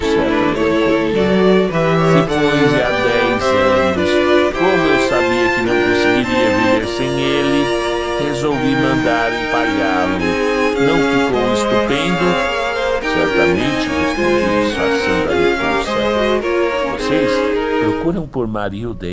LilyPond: <<
  \new Staff \with { instrumentName = "violin" } { \time 4/4 \tempo 4 = 106 a'8 b'8 cis''4 d''4 e''4 | fis''4 g''4 e''4 d''4 | g''4 a''4 g''4 a''4 | ais''2. g''4~ |
g''2 gis''4 f''4 | dis''4 f''2 g''4 | gis''2 fis''4 f''4 | dis''4 cis''4 c''4 ais'4 | }
  \new Staff \with { instrumentName = "violin" } { \time 4/4 e'4 a'2 b'8 cis''8 | d''2 c''4 b'4 | c''2 ais'4 c''4 | d''2. ais'4~ |
ais'2 gis'2 | c''4 cis''4. c''8 ais'4 | dis''8 cis''8 c''4 ais'4 gis'8 ais'8 | c''4 ais'4 gis'2 | }
  \new Staff \with { instrumentName = "viola" } { \time 4/4 cis'8 d'8 e'4 fis'4 g'4 | a'4 g'2 f'4 | g'4 f'2 dis'4 | f'2. dis'4~ |
dis'2. cis'4 | gis'2. g'8 f'8 | dis'4 f'8 dis'8 cis'8 dis'8 f'8 g'8 | gis'8 fis'8 f'8 dis'16 cis'16 dis'2 | }
  \new Staff \with { instrumentName = "cello" } { \time 4/4 a2 fis4 e4 | d4 b4 c'4 d'4 | e'4 f'4 d'4 c'4 | ais2. dis4 |
dis'4 cis'4 c'4 cis'4 | gis4 cis'8 c'8 ais4 dis'8 cis'8 | c'8 ais8 gis4 ais8 c'8 cis'4 | gis4 ais4 c'8 cis'8 dis'4 | }
>>